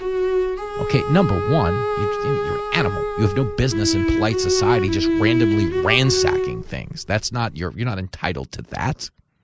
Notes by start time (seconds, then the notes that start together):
0.00 F#4
0.57 G#4
3.71 E4
4.30 F#4
4.87 E4
5.71 F#4
5.87 G4
6.02 F#4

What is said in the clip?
okay, number one, you're, you're an animal. You have no business in polite society just randomly ransacking things. That's not your, you're not entitled to that.